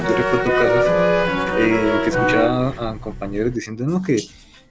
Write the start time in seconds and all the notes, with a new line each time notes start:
0.00 F#3 F#4 A#4 C#5
0.44 B3 B4 D#5
0.63 A#4 D5
0.84 F3 G#4 B4
1.27 F#3 C#4 C#5
1.49 D#4 B4
1.69 E4 A#4 C#5
2.09 B2 D#4 F#4 B4